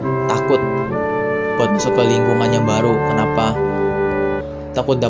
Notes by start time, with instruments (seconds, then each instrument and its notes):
0.00 tuba C3, trombone E4, horn G4, trumpet C5
0.87 tuba F#3, trombone D4, horn A4, trumpet D5
1.75 tuba G3, horn G4, trumpet B4
2.64 tuba F#3, horn A4, trumpet C5
3.54 tuba G3, horn G4, trumpet B4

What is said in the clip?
takut buat masuk ke lingkungan yang baru. Kenapa? Takut